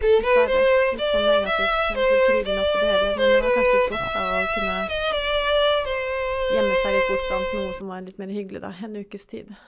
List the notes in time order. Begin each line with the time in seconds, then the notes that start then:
0.01 A4
0.23 B4
0.47 C5
0.98 D5
1.46 E5
1.94 C5
2.45 D5
3.17 C5
3.41 B4
3.91 E5
4.88 D#5
5.12 D5
5.84 C5